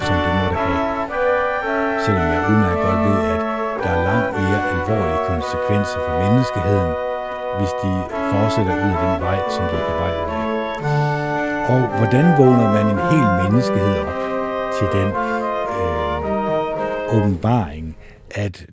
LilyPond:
<<
  \new Staff \with { instrumentName = "clarinet" } { \time 4/4 \tempo 4 = 111 d''4 e''4 g''2 | fis''4 e''2 g''4 | fis''4 e''4 dis''2~ | dis''2. e''4 |
fis''8 e''8 d''2 cis''4 | fis''2 g''4 e''4 | f''4 d''4 dis''2 | f''8 dis''8 d''4 dis''4 c''4 | }
  \new Staff \with { instrumentName = "flute" } { \time 4/4 a'2 d''4 e''4~ | e''8 d''4. cis''4 b'4 | a'8 b'8 cis''4 b'2~ | b'2. a'4~ |
a'4 b'2 a'4~ | a'2 g'4. c''8~ | c''4 b'4 c''2~ | c''4 ais'2~ ais'8 gis'8 | }
  \new Staff \with { instrumentName = "trombone" } { \time 4/4 fis'4 e'4 b'4 a'4~ | a'2. d'8 e'8 | fis'1~ | fis'2. e'4 |
d'8 e'8 fis'4 e'2 | d'2. c'4 | f'4 g'2. | f'2 dis'2 | }
  \new Staff \with { instrumentName = "double bass" } { \time 4/4 d'4 cis'4 b4 cis'4 | d'4 a2 b8 cis'8 | d'4 ais4 b2~ | b2. cis'4 |
d'8 cis'8 b8 a8 gis4 a4 | d4 d'4 c'8 b8 c'8 a8 | f4 g4 c'4. ais8 | a4 ais8 gis8 g8 dis8 gis4 | }
>>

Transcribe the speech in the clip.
som det måtte have. Selvom jeg udmærket godt ved, at der er langt mere alvorlige konsekvenser for menneskeheden, hvis de fortsætter ud af den vej, som de er på vej ud af. Og hvordan vågner man en hel menneskehed op til den øh, åbenbaring, at